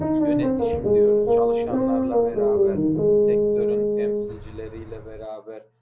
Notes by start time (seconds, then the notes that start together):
0.00 D#4
0.20 D4
0.42 C4
0.59 A#3
0.84 G#3
1.26 A#3
1.71 C4
2.11 A#3
2.34 G#3
2.55 G3
2.74 D#3
2.97 G#3